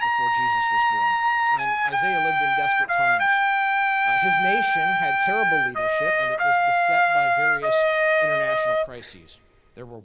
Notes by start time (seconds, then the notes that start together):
0.00 A#5
1.58 G#5
1.91 G5
2.88 F5
3.19 G5
5.74 D#5
6.38 F5
7.62 D#5